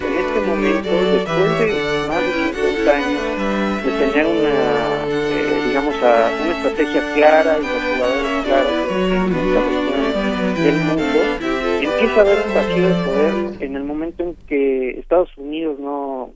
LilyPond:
<<
  \new Staff \with { instrumentName = "violin" } { \time 4/4 \tempo 4 = 142 b'4. cis''8 d''4 e''4 | fis''4 g''4 fis''2 | e''2 d''2 | fis''2 e''2 |
fis''2 g''4 fis''8 e''8 | d''4 cis''4 b'4 d''4~ | d''4 g''4 f''4 e''4 | d''8 e''8 f''8 e''8 d''2 | }
  \new Staff \with { instrumentName = "violin" } { \time 4/4 fis'4 g'4 a'4 b'8 cis''8 | d''4 b'4 a'4 b'4~ | b'4 a'2.~ | a'1~ |
a'2 b'4 cis''4 | fis'8 b'4 ais'8 fis'2 | b'2 a'4 g'8 a'8 | b'4 c''2 b'4 | }
  \new Staff \with { instrumentName = "viola" } { \time 4/4 d'4. e'8 fis'4 g'4 | a'4 d'8 e'8 fis'8 e'8 d'4~ | d'4 cis'4 a2 | d'2 cis'2 |
d'2. cis'4 | d'8 e'8 fis'4 d'4. cis'8 | b4 e'8 d'8 c'8 d'8 e'8 f'8 | g'4 a'2 g'8 f'8 | }
  \new Staff \with { instrumentName = "cello" } { \time 4/4 b8 a8 g4 fis4 e4 | d4 b8 cis'8 d'8 cis'8 b8 a8 | g4 a4 d2~ | d2 a2 |
d'4 cis'4 b4 ais4 | b4 fis4 b4. a8 | g8 fis8 e4 a8 b8 c'4 | b4 a8 g8 f4 g4 | }
>>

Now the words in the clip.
En este momento, después de más de 50 años de tener una, eh, digamos, a, una estrategia clara y los jugadores claros en, esta región del mundo, empieza a haber un vacío de poder en el momento en que Estados Unidos no